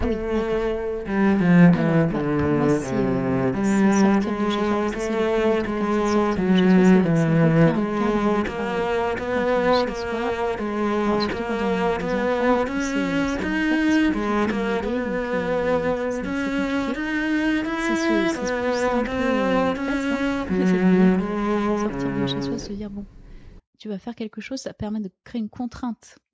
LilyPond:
\new Staff \with { instrumentName = "cello" } { \time 4/4 \tempo 4 = 85 a4. g8 f8 e8 d4 | c4 g4 gis4 a4 | gis4 fis4 e4 gis4 | ais4 b4 ais4 gis4 |
ais4 b4 cis'4 dis'4 | gis8 ais8 b2 cis'4 | dis'4 e'4 b4 c'4 | cis'4 fis4 gis4 cis4 | }